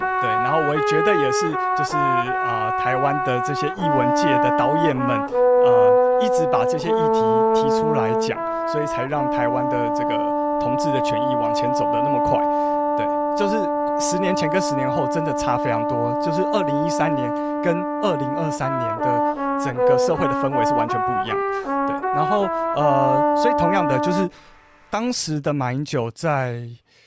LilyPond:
\new Staff \with { instrumentName = "trombone" } { \time 4/4 \tempo 4 = 79 fis'4 gis'4 fis'8 f'8 fis'4~ | fis'4 d'4. cis'8 b4~ | b4 a2 e'4 | d'1~ |
d'1~ | d'1~ | d'8 e'8 d'8 cis'8 b8 cis'8 d'8 fis'8 | g'8 cis'8 fis'8 e'8 d'2 | }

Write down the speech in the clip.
对，然后我也觉得也是，就是啊、台湾的这些艺文界的导演们啊、一直把这些议题提出来讲，所以才让台湾的这个同志的权益往前走的那么快，对，就是十年前跟十年后真的差非常多，就是二零一三年跟二零二三年的。整个社会的氛围是完全不一样的，对。然后呃，所以同样的，就是当时的马英九在